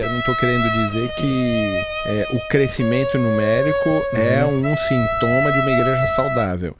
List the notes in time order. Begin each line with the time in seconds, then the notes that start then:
0.02 E5
0.91 D#5
2.79 C#5
4.62 E5